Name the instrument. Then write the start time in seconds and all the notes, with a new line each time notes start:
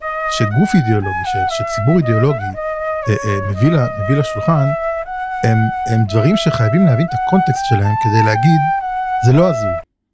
flute
0.00 D#5
0.50 F#5
1.01 G#5
1.24 F#5
1.50 E5
2.01 D#5
2.28 E5
2.39 F#5
2.53 D#5
3.02 C#5
3.53 D#5
4.53 E5
5.04 F#5
6.07 E5
7.07 F#5
7.55 G5
7.83 A5
8.34 G5
8.80 F#5
9.31 E5